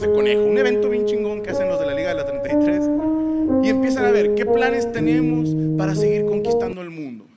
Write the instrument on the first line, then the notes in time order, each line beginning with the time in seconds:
tuba
0.00 G#3
1.50 C#4
2.48 D4
2.98 D#4
3.48 C4
3.98 G#3
4.46 A#3
4.96 D#3
5.95 G#3
6.44 A#3